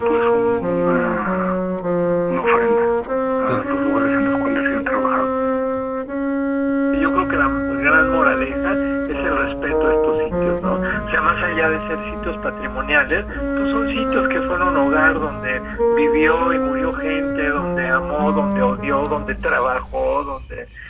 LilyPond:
\new Staff \with { instrumentName = "bassoon" } { \time 4/4 \tempo 4 = 99 ais4 f4 fis4 f4 | ais4 c'4 cis'2 | c'2 cis'2~ | cis'4 c'4 cis'4 cis4 |
dis4 f8 fis8 gis2~ | gis2 cis'4 c'4 | cis'4 gis4 ais4 c'4 | cis'4 f4 g4 gis4 | }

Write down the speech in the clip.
pues una, una ofrenda a los lugares en los cuales se han trabajado. Yo creo que la gran moraleja es el respeto a estos sitios, ¿no? O sea, más allá de ser sitios patrimoniales, pues son sitios que fueron hogar donde vivió y murió gente, donde amó, donde odió, donde trabajó, donde